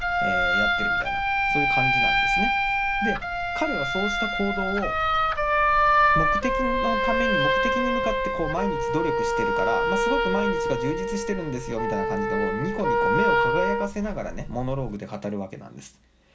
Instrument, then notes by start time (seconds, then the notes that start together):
oboe
0.00 F5
1.04 G5
3.21 F5
4.81 D#5
5.36 D5
6.41 C5
8.56 A#4
11.76 A4
12.82 A#4